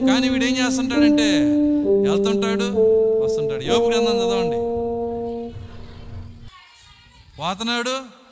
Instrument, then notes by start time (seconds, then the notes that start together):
tuba
0.00 C4
0.93 D4
1.83 G3
2.72 A3
3.67 A#3